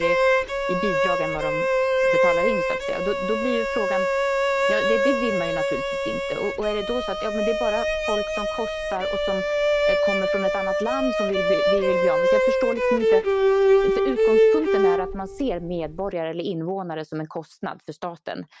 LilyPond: \new Staff \with { instrumentName = "violin" } { \time 4/4 \tempo 4 = 127 c''4 cis''2 c''4~ | c''2 cis''2~ | cis''1~ | cis''2 dis''2~ |
dis''2. d''4~ | d''2. dis''4 | d''4 c''2 b'8 a'8 | g'2 a'4 g'4 | }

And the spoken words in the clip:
i, i bidrag än vad de betalar in så att säga. Då, då blir ju frågan, ja, det, det, vill man ju naturligtvis inte. Och, och, är det då så att ja, men det är bara folk som kostar och som eh, kommer från ett annat land som vill bli, vi vill bli av med. Så jag förstår liksom inte, för utgångspunkten är att man ser medborgare eller invånare som en kostnad för staten.